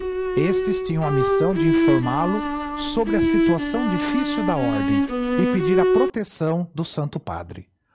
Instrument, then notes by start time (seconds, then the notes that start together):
viola
0.00 F#4
1.01 G4
1.55 E4
2.02 D4
3.06 E4
3.58 D4
4.55 C#4
5.08 B3
5.58 F#4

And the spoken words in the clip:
Estes tinham a missão de informá-lo sobre a situação difícil da ordem e pedir a proteção do Santo Padre.